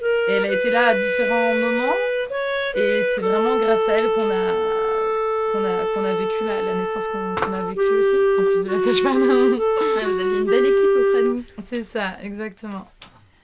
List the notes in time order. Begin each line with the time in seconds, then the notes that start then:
0.00 A#4
0.47 B4
2.29 C#5
2.74 B4
3.20 A4
7.75 G4
8.65 F#4
9.12 G4
9.56 A4
10.02 F#4
10.45 G4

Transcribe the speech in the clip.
et elle a été là à différents moments et c'est vraiment grâce à elle qu'on a, qu'on a, qu'on a vécu la, la naissance qu'on qu'on a vécue aussi, en plus de la sage-femme. Ah, vous aviez une belle équipe auprès de vous. c'est ça, exactement.